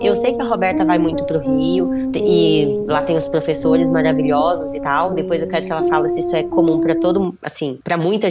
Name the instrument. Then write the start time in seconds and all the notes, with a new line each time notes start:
tuba
0.00 A#3
0.71 D#4
1.10 C#4
1.43 C4
2.17 G#3
2.90 C#4
3.62 C4
4.35 C#4
5.06 F#3
5.79 F4
6.51 E4